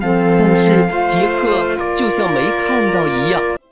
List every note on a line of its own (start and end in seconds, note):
0.00 0.89 F3
0.00 0.88 C4
0.00 0.90 A4
0.00 1.79 F5
0.88 1.79 A3
0.88 3.57 F4
0.88 1.77 C5
1.77 3.57 A#3
1.77 3.56 A#4
1.77 3.57 D5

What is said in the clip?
但是杰克就像没看到一样，